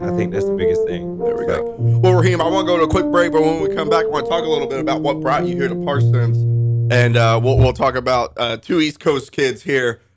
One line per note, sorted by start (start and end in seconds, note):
0.00 0.30 F3
0.32 0.59 G3
0.59 0.88 A3
0.88 1.18 F3
1.19 1.78 A#3
1.78 2.37 A#2
2.40 2.96 D#4
2.96 3.56 D4
3.58 3.85 G3
3.85 4.14 A3
4.15 4.74 A#3
4.74 5.33 D#3
5.37 5.93 F3
5.93 7.71 A#2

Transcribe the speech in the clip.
i think that's the biggest thing. There we go. Well, Raheem, I want to go to a quick break, but when we come back, I want to talk a little bit about what brought you here to Parsons, and uh, we'll we'll talk about uh, two East Coast kids here